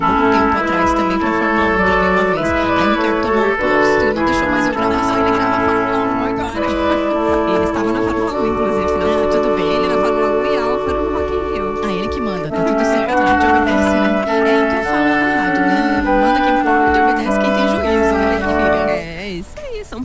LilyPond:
<<
  \new Staff \with { instrumentName = "flute" } { \time 4/4 \tempo 4 = 101 a'4 b'4 cis''4 d''4 | e''8 d''8 cis''4 b'2 | a'2. d''4~ | d''4 cis''4 d''2~ |
d''1~ | d''4 e''4 fis''4 e''4~ | e''4 fis''2 g''4 | fis''4 e''2 d''4 | }
  \new Staff \with { instrumentName = "oboe" } { \time 4/4 e'2 a'2 | b'4. a'4. gis'4 | e'2. b'4 | a'1~ |
a'1~ | a'4. g'8 fis'4 b'4 | a'2. b'4 | fis'4 b'4 a'8 g'8 fis'4 | }
  \new Staff \with { instrumentName = "clarinet" } { \time 4/4 cis'4 e'2 fis'4 | e'4. fis'16 g'16 fis'4 e'8 d'8 | cis'2. e'4~ | e'2 fis'2~ |
fis'1~ | fis'4 cis'4 d'2 | cis'4 d'2.~ | d'2 cis'4 a4 | }
  \new Staff \with { instrumentName = "bassoon" } { \time 4/4 a4 gis4 a4 fis4 | gis4 a4 d4 e4 | a,2. gis4 | a4 a,4 d2~ |
d1~ | d4 a4 b8 a8 g4 | a4 d4 cis'4 b4 | a4 g4 a4 d4 | }
>>